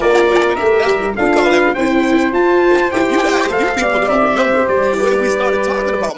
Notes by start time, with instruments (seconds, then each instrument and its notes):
0.00 tuba A#3, viola F4, flute A#4, trumpet D5
0.55 tuba A3, viola G4, trumpet E5
0.84 tuba G3
1.16 tuba D4, viola F4, flute A4, trumpet F5
1.44 flute B4
1.74 tuba C4, viola E4, flute C5, trumpet G5
2.32 tuba F4, viola F4, trumpet A5
2.91 tuba E4, viola G4, trumpet G5
3.48 tuba A3, viola A4, trumpet F5
3.78 tuba B3, viola G4, flute D5
4.08 tuba C4, trumpet E5
4.37 flute C5
4.67 tuba G3, trumpet D5
4.97 flute B4